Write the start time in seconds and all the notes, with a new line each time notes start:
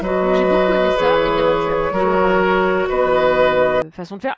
0.00 F#3 F#4 B4 D#5
0.95 E3 G#4 C#5
1.91 F#3 F#4 A#4
2.88 B3 B4 D#5